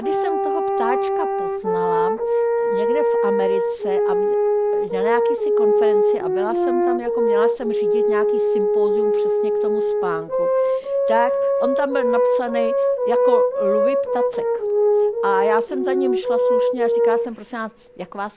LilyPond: \new Staff \with { instrumentName = "horn" } { \time 4/4 \tempo 4 = 111 g'2. a'4 | ais'2. gis'4~ | gis'4 ais'4 gis'4. fis'8 | f'4 ais'4 gis'2~ |
gis'2. c''4 | cis''2 b'4 cis''4 | b'4 cis''4 b'8 ais'8 gis'4 | ais'4 fis'4 b'4 ais'4 | }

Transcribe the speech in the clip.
když jsem toho ptáčka poznala někde v Americe a na nějaký si konferenci a byla jsem tam, jako měla jsem řídit nějaký sympózium přesně k tomu spánku, tak on tam byl napsaný jako Louis Ptacek. A já jsem za ním šla slušně a říkala jsem, prosím vás, jak vás